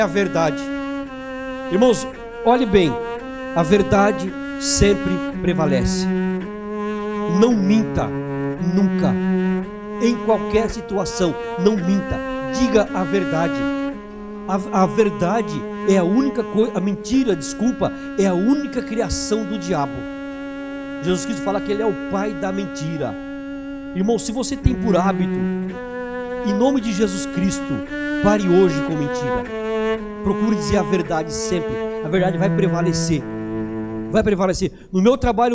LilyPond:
\new Staff \with { instrumentName = "cello" } { \time 4/4 \tempo 4 = 56 cis'4 c'4 ais4 c'4 | cis'4 fis4 gis4 cis4 | fis4 gis4 ais4 c'4 | cis'4 gis2. |
cis'1~ | cis'2. fis4 | b4 cis'4 d'8 cis'8 b8 a8 | gis4 a4 e4 a,4 | }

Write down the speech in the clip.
a verdade. Irmãos, olhe bem, a verdade sempre prevalece. Não minta nunca. Em qualquer situação, não minta. Diga a verdade. A, a verdade é a única coisa, a mentira, desculpa, é a única criação do diabo. Jesus Cristo fala que ele é o pai da mentira. Irmão, se você tem por hábito, em nome de Jesus Cristo, pare hoje com mentira. Procure dizer a verdade sempre. A verdade vai prevalecer vai prevalecer. No meu trabalho